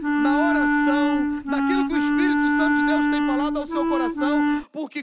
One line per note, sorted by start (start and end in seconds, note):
0.00 1.42 D4
1.43 1.89 C#4
1.89 3.66 D4
3.67 4.13 E4
4.13 4.60 D4